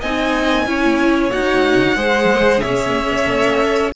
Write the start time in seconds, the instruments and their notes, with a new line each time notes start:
0.00 cello C4, viola D#4, violin D#5 G#5
0.66 cello C#4, viola E4, violin C#5
1.30 cello D#4, viola F#4, violin F#5
1.96 cello G#3, viola G#4, violin C5
2.60 cello C#4, violin C#5 E5
3.25 viola A4